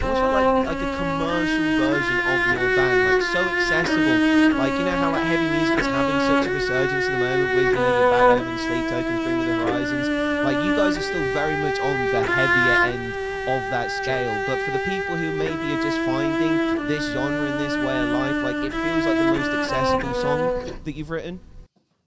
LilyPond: \new Staff \with { instrumentName = "cello" } { \time 4/4 \tempo 4 = 93 c'4 cis'4 dis'4 f'4 | fis'4 f'4 dis'4 cis'4 | e'4 cis'4 fis'2 | b4 e'2 d'4~ |
d'4 g'2 f'4 | g'1 | e'2 d'2~ | d'4 e'4 d'8 c'8 b4 | }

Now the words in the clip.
Almost felt like like a commercial version of your band, like so accessible. Sure. Like you know how like heavy music is having such a resurgence at the moment with you know your Bad Omens, Sleep Tokens, Bring Me the Horizons. Like you guys are still very much on the heavier end of that scale. Sure. But for the people who maybe are just finding this genre and this way of life, like it feels like the most accessible song that you've written.